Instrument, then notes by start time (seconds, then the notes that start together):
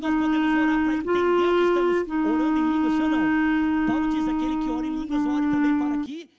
clarinet
0.00 D#4
1.04 F4
2.06 D#4
5.06 D4